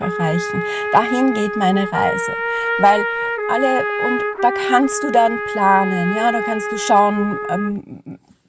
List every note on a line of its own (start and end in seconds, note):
0.01 1.94 G#4
1.94 3.37 A#4
3.37 4.34 G#4
4.38 4.82 G4
4.82 7.72 G#4